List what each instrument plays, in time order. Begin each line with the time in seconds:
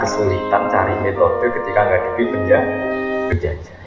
0.00 tuba G#3, trombone C4, horn D#4, trumpet C5
1.13 tuba A#3, trombone F4, horn A#4, trumpet D5
2.23 tuba C4, trombone D#4, horn G#4, trumpet D#5
2.80 horn G4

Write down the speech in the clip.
kesulitan cari metode ketika ngadepi penjajah. penjajah.